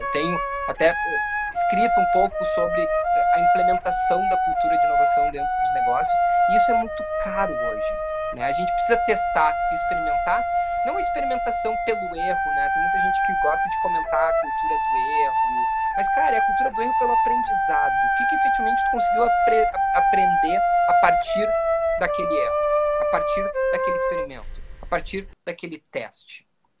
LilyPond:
\new Staff \with { instrumentName = "flute" } { \time 4/4 \tempo 4 = 79 cis''4 gis''4 f''4 dis''4 | f''4 fis''4 f''4 fis''4 | f''4 dis''2 f''4~ | f''1 |
g''2 a''8 e''8 a''4~ | a''4 g''4 a''4 g''4~ | g''4 f''4 g''4 f''4 | e''4 d''2 c''4 | }